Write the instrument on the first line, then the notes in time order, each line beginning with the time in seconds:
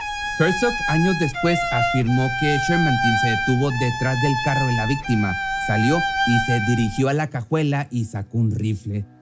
violin
0.00 G#5
1.34 F5
2.06 G5
3.68 A5
5.03 G5